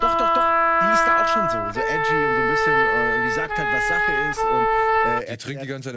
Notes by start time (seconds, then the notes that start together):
0.00 E4
1.75 A4
3.48 G#4
4.37 A4